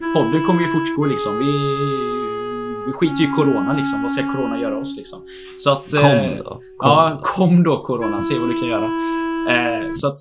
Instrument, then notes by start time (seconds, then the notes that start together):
clarinet
0.00 E4
0.98 G#4
3.01 C#4
5.00 F#4
7.99 E4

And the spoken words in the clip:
Podden kommer ju fortgå liksom. Vi, vi skiter ju i Corona liksom. Vad ska Corona göra oss liksom? Så att... eh, Kom då. Kom ja, då. kom då Corona. Se vad du kan göra. Eh, Så att